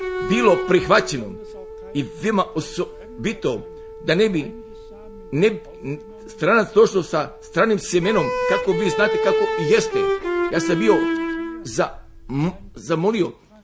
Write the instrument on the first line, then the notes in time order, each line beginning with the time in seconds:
violin
0.00 F#4
1.22 A4
8.02 B4
8.70 A4
9.90 G4
10.23 F4
10.52 E4